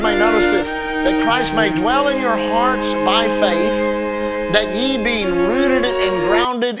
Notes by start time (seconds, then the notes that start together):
0.00 D4 F4 A#4 F5
0.64 D#4 G5
1.28 D#3
1.87 G#3 C5 G#5
5.19 C#4 F4 C#5
5.53 C4
5.83 A#3 F#4 A#5
6.16 F4